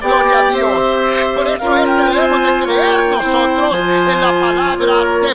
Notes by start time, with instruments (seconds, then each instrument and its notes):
0.00 bassoon B3, clarinet G4, oboe D5, flute G5
0.51 bassoon C4, oboe C5, flute E5
1.58 bassoon C#4, clarinet F4, oboe A#4, flute F5
1.86 flute G5
2.10 bassoon C4, oboe C5, flute G#5
2.63 bassoon A#3, oboe C#5, flute G5
3.19 bassoon C4, clarinet E4, oboe C5
3.70 bassoon F3, clarinet F4, flute G#5
4.77 bassoon A#3, oboe A#4, flute C#5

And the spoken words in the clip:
gloria a Dios. Por eso es que debemos de creer nosotros en la palabra de